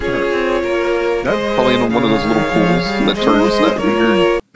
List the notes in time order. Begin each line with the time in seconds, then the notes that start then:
0.00 C#4 F4 G#4 C#5
0.31 C4
0.62 A#3 A#4
1.26 G#3 G#4 C5 D#5
1.89 C#3 C#5 F5
2.20 D#3
2.52 F3
2.84 G3
3.15 G#3 C5 D#5
3.77 A#3 F4 A#4 C#5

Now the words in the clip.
for her. That Probably in one of those little pools that turns that weird,